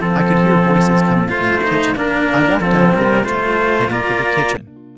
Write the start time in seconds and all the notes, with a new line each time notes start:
0.00 F3 C4 A4 F5
1.28 A3 F4 C5
1.63 D#4
1.95 A#3 D4 A#4
2.60 F3 C4 A4
2.94 G3 A#4
3.23 A3 F4 C5
3.90 A#3 D5 A#5